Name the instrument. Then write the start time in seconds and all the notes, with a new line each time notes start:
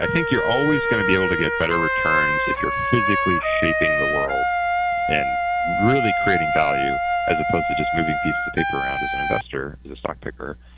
trumpet
0.00 A#4
1.69 C5
2.56 C#5
3.42 D#5
4.29 F5
8.56 G5